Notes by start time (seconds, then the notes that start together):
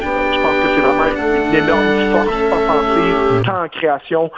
0.00 B3 D4 G4 G5
1.15 A3 A4 F#5
1.71 G3
2.27 A3 C#4 E5
2.88 G4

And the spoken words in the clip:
je pense que c'est vraiment une, énorme force offensive, mhm. tant en création